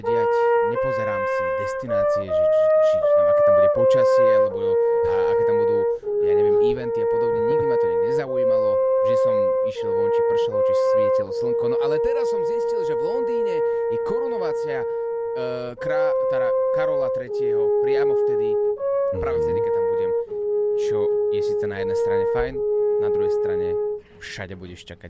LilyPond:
\new Staff \with { instrumentName = "horn" } { \time 4/4 \tempo 4 = 80 ais'4 c''4. d''8 dis''4 | d''4 c''4 ais'2 | gis'4 ais'2 c''4~ | c''4 ais'4 c''4 ais'4~ |
ais'1~ | ais'4 c''2 gis'4~ | gis'4 cis''8 ais'4. gis'4~ | gis'4 ais'4 gis'2 | }